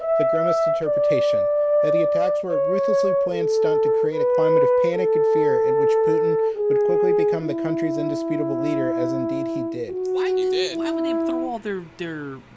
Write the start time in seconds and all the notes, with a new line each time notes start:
0.00 E5
0.84 D5
2.47 C#5
3.30 A4
4.11 B4
4.92 A4
6.55 G#4
7.40 E4
9.87 F#4
10.70 E4